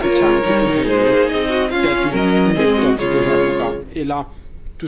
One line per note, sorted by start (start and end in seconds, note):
0.00 0.20 A#3
0.00 0.42 F4
0.00 0.83 A#4
0.00 0.86 C#5
0.20 0.41 G#3
0.42 0.66 G3
0.42 1.68 D#4
0.67 0.86 D#3
0.83 1.07 G#3
0.83 1.46 G#4
0.83 1.29 C5
1.07 1.29 A#3
1.29 1.71 C4
1.29 1.70 D#5
1.48 1.69 F#4
1.70 2.12 C#4
1.70 2.55 C#4
1.70 2.10 F4
1.70 2.12 F5
2.10 2.55 F#3
2.10 2.53 A#4
2.10 2.97 D#5
2.55 2.96 G#3
2.55 2.96 C4
2.55 2.77 G#4
2.77 2.98 F#4
2.96 3.80 C#3
2.96 3.80 G#3
2.96 3.83 F4
2.96 3.82 C#5